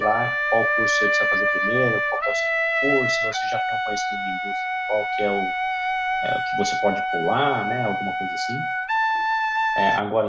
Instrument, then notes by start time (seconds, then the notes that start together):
trumpet
0.00 D5
2.21 E5
3.33 F#5
8.88 A5